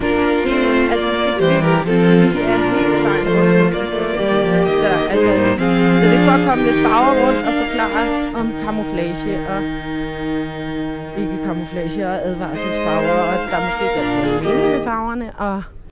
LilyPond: <<
  \new Staff \with { instrumentName = "violin" } { \time 4/4 \tempo 4 = 129 ais'4 c''4 d''4 c''8 ais'8 | a'4 ais'2 c''4 | d''2 dis''4 c''4 | f''2 g''4 f''4~ |
f''2 g''2~ | g''1~ | g''2. dis''4 | f''2. dis''4 | }
  \new Staff \with { instrumentName = "violin" } { \time 4/4 f'2. g'4 | f'1~ | f'4 g'2 dis'4 | gis'2 g'4 c''4 |
ais'1~ | ais'1~ | ais'2. c''4~ | c''4 ais'4. gis'8 g'4 | }
  \new Staff \with { instrumentName = "viola" } { \time 4/4 d'4 c'4 ais4 g4 | c'4 d'2 a4 | ais2. gis8 ais8 | c'4 d'4 dis'2 |
d'8 dis'8 d'4 dis'2~ | dis'1~ | dis'1~ | dis'2 d'4 ais4 | }
  \new Staff \with { instrumentName = "cello" } { \time 4/4 ais4 a4 ais4 e4 | f4 ais,4 d4 f4 | ais8 a8 g8 f8 dis4 gis8 g8 | f2 dis4 gis4 |
ais2 dis2~ | dis1~ | dis2. gis4~ | gis4 ais4 ais,4 dis4 | }
>>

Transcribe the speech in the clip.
Øh, Det, altså, det, vi, vi er hele vejen rundt i møllen, skulle jeg til at sige. Så, altså, så det er for at komme lidt farver rundt og forklare om kamuflage og ikke kamuflage og advarselsfarver, og der er måske ikke altid en mening med farverne, og